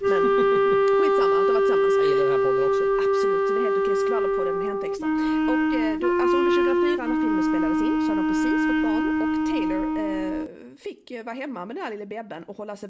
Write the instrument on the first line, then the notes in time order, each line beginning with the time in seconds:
clarinet
0.00 G4
4.99 D#4
5.99 F4
7.00 D#4